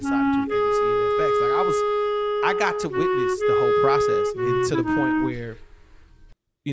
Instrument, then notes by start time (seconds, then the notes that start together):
clarinet
0.00 C#4
0.47 G#4
2.89 F#4
3.37 G#4
4.34 F#4
4.70 E4
4.82 D#4